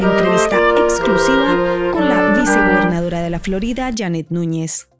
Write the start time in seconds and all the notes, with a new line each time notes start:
0.00 G3 G4 A#4 D#5
0.22 A3 C5
0.49 A#3 F4 D5
0.73 A#4
0.97 E3 G4 C5
1.45 F3 F4
1.95 F#3 D4 A4 D5
2.45 G3 G4 A#4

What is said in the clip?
entrevista exclusiva con la vicegobernadora de la Florida, Janet Núñez.